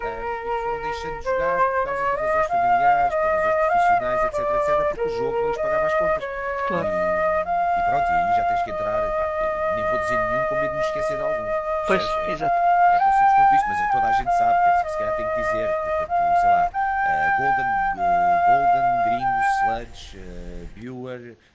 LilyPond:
\new Staff \with { instrumentName = "flute" } { \time 4/4 \tempo 4 = 97 ais'2 c''4 cis''8 dis''8 | f''4 dis''4 f''8 dis''8 d''4 | ais'4 dis''4 cis''4 dis''4 | f''2 dis''2~ |
dis''1 | f''4 g''4 gis''8 g''8 f''4 | dis''2 f''4 g''4~ | g''4 f''2 g''4 | }